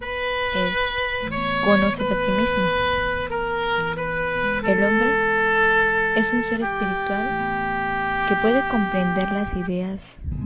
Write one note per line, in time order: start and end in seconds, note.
0.01 1.30 B4
1.30 1.96 C#5
1.98 3.30 B4
3.30 3.96 A#4
3.96 4.62 B4
4.62 6.60 A4
6.61 9.70 G4